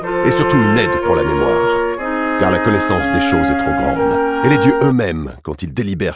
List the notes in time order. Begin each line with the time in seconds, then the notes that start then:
0.00 F3 F4 A4 C5
1.01 A#3 A#4 C#5
1.97 C4 D#4 G#4 D#5
2.96 C#4 F5
3.94 A#3 A#4 G5